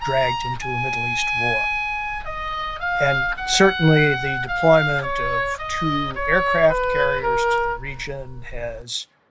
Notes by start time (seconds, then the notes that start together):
0.00 A#5
0.60 G#5
2.25 D#5
2.79 F5
3.36 F#5
4.47 F5
5.02 C#5
5.58 D#5
6.14 C#5
6.68 B4
7.22 A#4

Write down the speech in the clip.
dragged into a Middle East war. And certainly the deployment of two aircraft carriers to the region has,